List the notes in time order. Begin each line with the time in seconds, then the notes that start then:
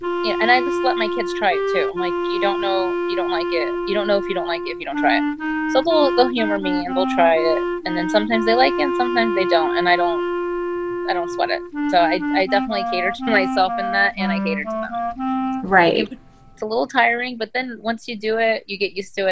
0.01 F4
1.48 G4
1.93 F4
4.91 D4
5.36 D#4
5.86 F4
6.34 D#4
6.59 D4
6.84 C4
7.33 F4
7.81 D#4
8.29 F4
11.72 D4
11.94 D#4
12.18 D4
12.45 C4
12.67 A#3
13.18 C4
13.64 A#3
14.14 G3
14.63 A3
14.89 A#3
15.15 C4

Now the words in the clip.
You know, and I just let my kids try it too. I'm like, you don't know, you don't like it. You don't know if you don't like it if you don't try it. So they'll they'll humor me and they'll try it, and then sometimes they like it, and sometimes they don't, and I don't I don't sweat it. So I I definitely cater to myself in that, and I cater to them. Right. It- it's a little tiring, but then once you do it, you get used to it,